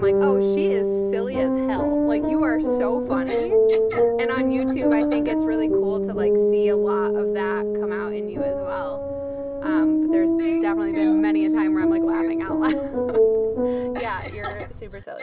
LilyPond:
\new Staff \with { instrumentName = "tuba" } { \time 4/4 \tempo 4 = 137 g2. c'4 | d'4 dis'4 b4 c'8 ais8 | a4 ais4 c'4 d'4 | dis'4 g4 gis2~ |
gis2. cis'4~ | cis'2 dis'4 e'4~ | e'4 dis'2 e'4~ | e'8 dis'8 cis'8 b8 a4 b4 | }